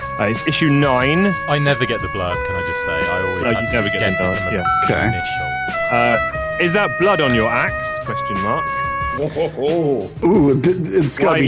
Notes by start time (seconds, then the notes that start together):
0.00 C#5
2.29 B4
3.42 E5
4.58 F#5
5.73 E5
6.31 D#5
8.05 C#5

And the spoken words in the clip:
Uh, it's issue nine. I never get the blurb. Can I just say? I always No, have you to never just get guess the it from yeah. a Okay. initial. Uh, is that blood on your axe? Question mark. Oh, Ooh, d- d- it's got be.